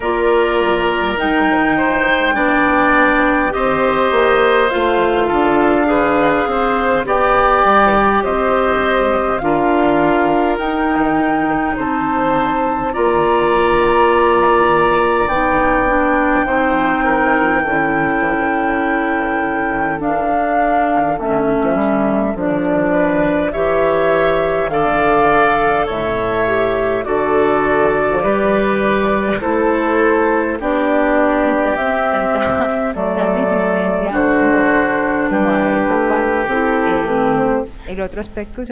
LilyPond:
<<
  \new Staff \with { instrumentName = "flute" } { \time 4/4 \tempo 4 = 51 d''4 g''2 dis''4 | f''2 g''4 dis''4 | f''4 g''4 a''4 ais''4~ | ais''4 g''2.~ |
g''4 f''4 e''4 d''4 | e''4 f''4 e''4 d''4~ | d''4 c''4 d''4 e''4 | d''4 c''4 b'4 a'8 b'16 c''16 | }
  \new Staff \with { instrumentName = "oboe" } { \time 4/4 ais'4. c''8 d''4 c''4~ | c''8 a'8 b'8 c''8 d''4 c''4 | ais'2 c''4 d''4~ | d''2 c''8 ais'8 a'4~ |
a'2.~ a'8 b'8 | cis''4 d''4 cis''4 a'4 | b'4 a'4 g'2 | a'4 fis'4 g'2 | }
  \new Staff \with { instrumentName = "clarinet" } { \time 4/4 f'4 dis'4 d'4 g'4 | f'4 gis'4 g'2 | f'4 dis'2 f'4~ | f'4 dis'8 d'8 dis'4 e'4~ |
e'4 d'4 cis'4 d'4 | g'4 a'4. g'8 fis'4 | g'4 e'4 d'4 c'4 | a4 d'2 e'8 c'8 | }
  \new Staff \with { instrumentName = "bassoon" } { \time 4/4 ais4 dis'4 b4 c'8 ais8 | a8 d'4 c'8 b8 g8 c'4 | d'4 dis'4 c'4 ais4~ | ais4 b4 c'4 cis'4~ |
cis'4 d'4 a8 g8 f4 | e4 d4 a,4 d4 | g4 a4 b4 c'4 | fis4 d4 g8 a8 c'8 a8 | }
>>